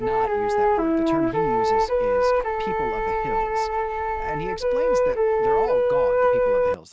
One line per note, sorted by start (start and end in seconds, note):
0.00 0.26 A4
0.26 0.77 G#4
0.77 1.31 E4
1.33 1.87 A4
1.88 2.42 B4
2.43 4.59 A4
4.60 5.14 B4
5.15 5.67 A4
5.67 6.74 B4